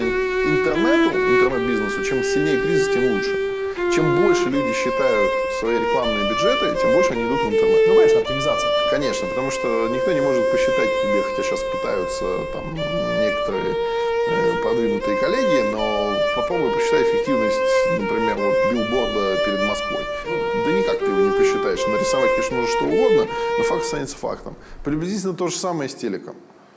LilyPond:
\new Staff \with { instrumentName = "violin" } { \time 4/4 \tempo 4 = 80 fis'4 e'8 fis'8 g'2~ | g'4 f'4 c''4. ais'8 | d''4 c''8 ais'8 a'4 d''4 | c''1~ |
c''4 d''4 ais'2 | c''4 d''4 ais'4 c''4 | ais'8 c''8 d''2 ais'4 | g'4 c''4 ais'8 a'8 ais'4 | }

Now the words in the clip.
Ин- Интернету, интернет-бизнесу, чем сильнее кризис, тем лучше. Чем больше люди считают свои рекламные бюджеты, тем больше они идут в интернет. Ну, конечно, оптимизация. Конечно, потому что никто не может посчитать тебе, хотя сейчас пытаются там некоторые э, продвинутые коллеги, но попробуй посчитай эффективность, например, вот билборда перед Москвой. да. никак ты его не посчитаешь. Нарисовать, конечно, можно что угодно, но факт останется фактом. Приблизительно то же самое с телеком.